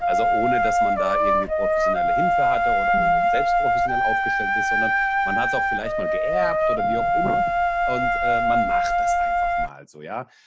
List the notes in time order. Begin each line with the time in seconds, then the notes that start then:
0.00 F5
0.96 D5
1.47 D#5
1.94 F5
3.87 G5
5.82 D#5
6.76 F5